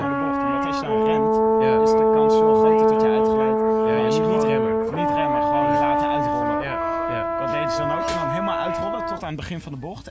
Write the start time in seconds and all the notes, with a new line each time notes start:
0.00 C#4
0.85 A3
4.93 D4
6.65 E4